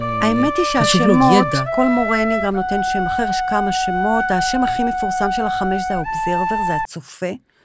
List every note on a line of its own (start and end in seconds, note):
0.00 1.65 D5
1.65 2.48 E5
2.53 6.03 F#5
6.03 6.85 A5